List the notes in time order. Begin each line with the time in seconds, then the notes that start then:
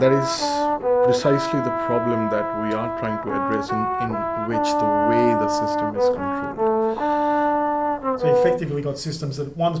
0.00 E4
0.39 D4
0.82 B3
1.21 E4
3.28 C#4
3.68 F#4
4.12 E4
4.50 D4
5.94 B3
6.15 C#4
6.55 A3
6.99 D4
8.01 C4
8.18 B3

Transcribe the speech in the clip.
that is precisely the problem that we are trying to address, in, in which the way the system is controlled. So you effectively got systems that one's